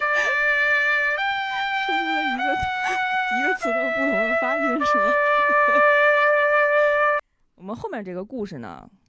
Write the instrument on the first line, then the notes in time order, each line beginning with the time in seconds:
trumpet
0.00 D5
1.17 G5
2.38 F#5
3.61 E5
4.79 D5